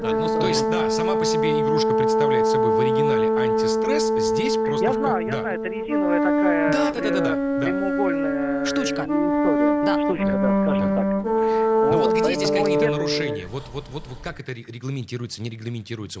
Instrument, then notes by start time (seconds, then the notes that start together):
bassoon
0.00 A3
5.87 D4
6.96 C#4
9.06 D4
10.17 G3
11.23 A3
12.30 D3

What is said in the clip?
А, ну, то есть, да, сама по себе игрушка представляет собой в оригинале антистресс, здесь просто... Я в... знаю, я да. знаю, это резиновая такая да, да, да, да, да, прямоугольная Штучка. история. Да. Штучка, да, да скажем да. так. Ну вот, вот где здесь какие-то если... нарушения? Вот, вот, вот, вот как это регламентируется, не регламентируется?